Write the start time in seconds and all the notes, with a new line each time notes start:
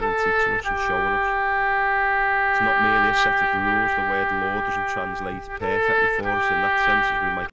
0.00 A4
0.63 G4
5.60 A4
6.23 G4